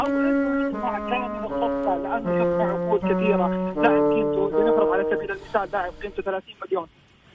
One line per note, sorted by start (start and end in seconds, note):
0.00 0.72 C#4
0.72 1.47 G#3
1.48 2.23 C#3
2.23 2.98 F3
3.01 3.74 F#3
3.74 4.49 D3
4.50 5.25 D#3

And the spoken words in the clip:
أو إنه يدفع كامل الصفقة لأنه شفنا عقود كثيرة. لاعب قيمته لنفرض على سبيل المثال لاعب قيمته 30 مليون.